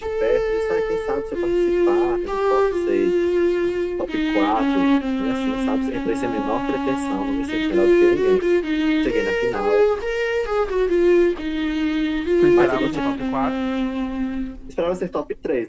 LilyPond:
\new Staff \with { instrumentName = "viola" } { \time 4/4 \tempo 4 = 132 a'2. f'4~ | f'4 g'4 f'2~ | f'4 dis'4 cis'4 c'4~ | c'4 cis'2.~ |
cis'8 dis'8 f'4 fis'8 f'8 dis'4 | ais'4 gis'4 ais'4 gis'8 fis'8 | f'4 dis'2 f'4 | dis'8 cis'8 c'2. | }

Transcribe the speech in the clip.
de perto, disse, ah, quem sabe se eu participar, eu não posso ser top 4, né? Assim, sabe? Entrei sem a menor pretensão, não me sinto melhor do que ninguém. Cheguei na final. Tu esperava ser tinha- top 4? Esperava ser top 3,